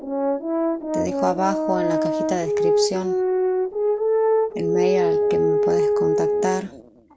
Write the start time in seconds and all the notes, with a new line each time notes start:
0.00 C#4
0.40 E4
0.81 D#4
1.06 C#4
1.33 D#4
2.40 G#4
2.90 F#4
3.71 G#4
3.97 A4
4.51 G#4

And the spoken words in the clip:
te dejo abajo en la cajita de descripción el mail al que me puedes contactar.